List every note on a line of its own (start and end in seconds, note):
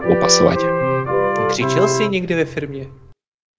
0.00 0.54 F3
0.00 1.06 G4
0.00 0.52 B4
0.00 0.52 D5
0.52 0.80 E3
0.52 1.04 C5
0.52 1.05 C5
0.80 1.06 C3
1.05 1.59 G3
1.05 1.58 F4
1.05 1.34 B4
1.05 1.57 D5
1.34 1.58 A4
1.58 2.11 C3
1.58 2.13 E4
1.58 2.10 G4
1.58 2.12 C5